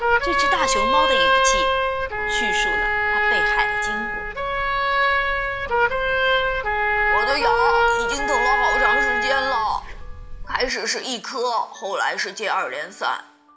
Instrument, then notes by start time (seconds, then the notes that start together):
oboe
0.00 A#4
0.19 C#5
0.57 C5
2.10 G#4
4.35 C#5
5.69 A#4
5.90 C5
6.64 G#4
7.39 A#4
8.17 G#4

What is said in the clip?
这只大熊猫的语气叙述了他被害的经过。我的牙已经疼了好长时间了，开始是一颗，后来是接二连三。